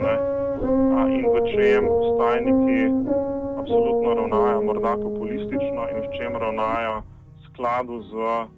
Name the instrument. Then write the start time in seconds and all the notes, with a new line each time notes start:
tuba
0.00 C#4
0.61 C4
1.22 A#3
1.52 G#3
1.83 A#3
2.44 C4
3.06 C#4
3.69 A#3
4.29 G#3
5.52 C#4